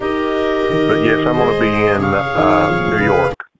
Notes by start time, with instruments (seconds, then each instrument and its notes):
0.00 tuba D#4, clarinet G4 D#5, viola A#4
0.70 tuba D#3
1.33 tuba G#3, clarinet G#4, viola C5
1.98 tuba C#3, viola C#5, clarinet F5
2.34 tuba D#3
2.69 tuba F3
2.98 tuba C#3, viola B4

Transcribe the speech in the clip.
But yes, I'm going to be in uh, New York